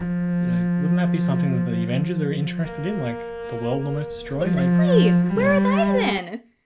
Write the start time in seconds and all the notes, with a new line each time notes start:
0.00 F3
2.64 A#3
4.44 F3
5.29 G3